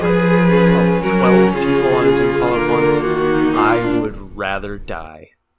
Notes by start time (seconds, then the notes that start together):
0.00 F3 G#4 B4
0.49 C#4
1.01 F#3 F#4 A#4
1.52 C#3 F4 G#4
2.53 D3 A#3 A#4
3.03 D#3 F#4
3.30 D#4
3.53 A#2 F4
3.82 D4